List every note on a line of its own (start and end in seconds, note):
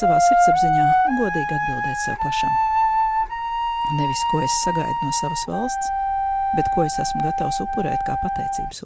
0.00 0.53 F5
0.53 1.07 F#5
1.07 2.16 G#5
2.17 3.26 A5
3.29 5.45 A#5
5.45 8.72 G5